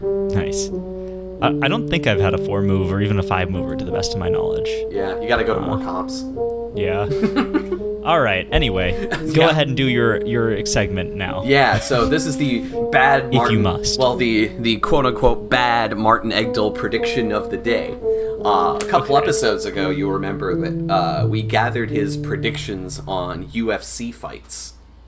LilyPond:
\new Staff \with { instrumentName = "tuba" } { \time 4/4 \tempo 4 = 85 g4 fis4 d4 g4~ | g4 c'8 ais8 a4 ais4 | c'4 ais8 gis8 g4 gis4 | ais4 dis4 gis2 |
cis'4 c'4 ais4 gis4 | fis4 gis4 cis'4~ cis'16 b8. | ais4 b8 a8 gis4 a4 | d4 e4 a,4 d4 | }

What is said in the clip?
Nice. I, I don't think I've had a four move or even a five mover to the best of my knowledge. Yeah, you got to go to Uh, more comps. Yeah. All right. Anyway, go Yeah. ahead and do your your segment now. Yeah, so this is the bad if you Martin. must. Well, the the quote unquote bad Martin Egdal prediction of the day. Uh, a couple Okay. episodes ago, you'll remember that uh, we gathered his predictions on UFC fights.